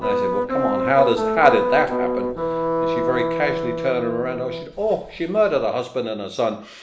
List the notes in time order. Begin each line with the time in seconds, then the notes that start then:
0.00 B3
0.48 C4
0.94 B3
1.15 A3
1.39 B3
1.87 B2
2.35 E3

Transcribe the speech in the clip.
And I said, Well, come on, how, does, how did that happen? And she very casually turned around. Oh, she, oh, she murdered her husband and her son,